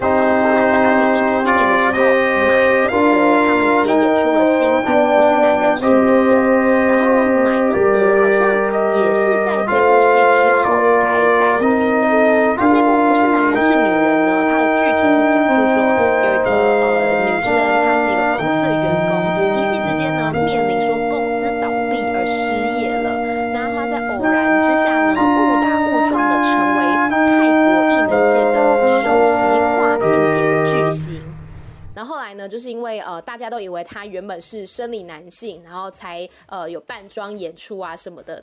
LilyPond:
<<
  \new Staff \with { instrumentName = "trumpet" } { \time 4/4 \tempo 4 = 62 c''4. d''8 dis''4 f''4 | g''2 dis''2 | d''4 dis''4 f''4 d''4 | dis''4 f''4 g''2~ |
g''4 f''2 g''4~ | g''4 f''2.~ | f''4 g''4 ais''4 gis''4 | g''4 f''2 dis''4 | }
  \new Staff \with { instrumentName = "horn" } { \time 4/4 g'2 c''4 ais'4~ | ais'8 c''8 d''4 c''2 | ais'2 c''4 ais'4~ | ais'8 a'8 ais'2. |
c''2 ais'2~ | ais'1~ | ais'1~ | ais'4 c''4 ais'2 | }
  \new Staff \with { instrumentName = "trombone" } { \time 4/4 dis'4. f'8 g'4 f'4 | dis'4 d'4 g'2~ | g'2 f'2 | dis'4 f'4 dis'2~ |
dis'2 d'4 dis'4~ | dis'4 d'2.~ | d'4 dis'4 f'8 dis'8 f'4 | dis'4. d'16 c'16 d'4 g'4 | }
  \new Staff \with { instrumentName = "tuba" } { \time 4/4 c'2. d'4 | dis'4 b4 c'2 | g2 a4 ais4 | c'4 d'4 dis'4. d'8 |
c'8 ais8 gis4 ais4 dis8 f8 | g8 dis8 ais2.~ | ais4 dis'4 d'2 | dis'4 gis4 ais4 dis4 | }
>>